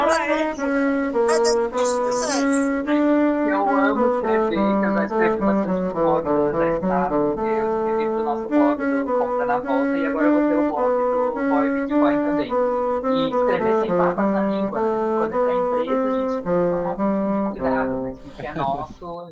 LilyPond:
\new Staff \with { instrumentName = "bassoon" } { \time 4/4 \tempo 4 = 106 e'8 dis'8 cis'4 ais4 b4 | cis'4 d'4. cis'8 b8 a8 | g4 a8 g8 fis8 e8 d8 e8 | fis8 d8 a2 d'8 cis'8 |
b4 cis'4 d'4 b4 | cis'4 d'4 b4 c'8 b8 | a8 f8 g4 a4 b4 | c'4 f4 g4 c4 | }